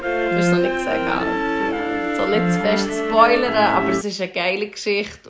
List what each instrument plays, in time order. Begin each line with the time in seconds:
0.00 cello A3, viola F4, clarinet C5, trumpet F5
0.31 cello F3
0.59 cello C4, trumpet G5
0.87 viola E4, clarinet A#4
1.17 cello C#4, clarinet A4, trumpet A5
1.72 cello D4, trumpet F5
2.32 cello F3, viola D4
2.60 cello G3
2.87 cello A3, trumpet E5
3.17 trumpet D5
3.44 cello A2, viola C#4, trumpet E5
3.74 clarinet G4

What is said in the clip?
hast es noch nicht gesagt, gell? Ja, ich will es auch nicht zu fest spoilern, aber es ist eine geile Geschichte